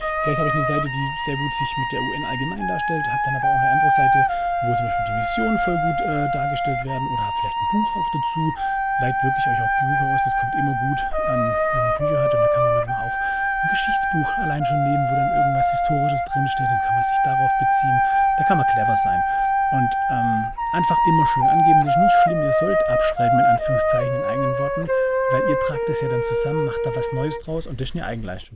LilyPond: \new Staff \with { instrumentName = "flute" } { \time 4/4 \tempo 4 = 70 dis''4 ais''2 gis''4 | g''4 f''2. | ais''2 g''2~ | g''4 dis''4 d''4 g''4~ |
g''4 f''2 g''4~ | g''1 | ais''4 g''8 f''8 dis''4 f''8 dis''8 | cis''4 c''4 ais'2 | }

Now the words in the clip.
Vielleicht habe ich eine Seite, die sehr gut sich mit der UN allgemein darstellt, habe dann aber auch eine andere Seite, wo zum Beispiel die Missionen voll gut äh, dargestellt werden oder habe vielleicht ein Buch auch dazu, leiht wirklich euch auch Bücher aus. Das kommt immer gut, ähm, wenn man Bücher hat. Und da kann man manchmal auch ein Geschichtsbuch allein schon nehmen, wo dann irgendwas Historisches drinsteht. Dann kann man sich darauf beziehen. Da kann man clever sein. Und ähm, einfach immer schön angeben, das ist nicht schlimm, ihr sollt abschreiben, in Anführungszeichen, in eigenen Worten, weil ihr tragt das ja dann zusammen, macht da was Neues draus und das ist eine Eigenleistung.